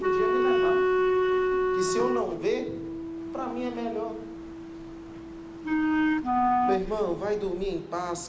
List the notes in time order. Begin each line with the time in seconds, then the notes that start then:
0.00 F#4
2.24 E4
5.63 D#4
6.22 B3